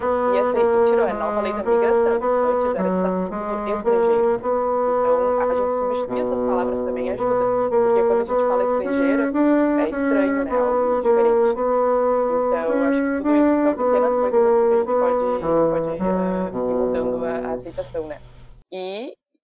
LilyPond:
\new Staff \with { instrumentName = "bassoon" } { \time 4/4 \tempo 4 = 109 b4 ais4 gis4 ais4 | b4 fis4 gis4 ais4 | b2. b,4~ | b,4 b4 ais4 b4 |
cis'4 d'4 cis'4 b4 | ais4 b2 cis'4 | d'4 b4 ais4 b4 | e4 fis4 b,2 | }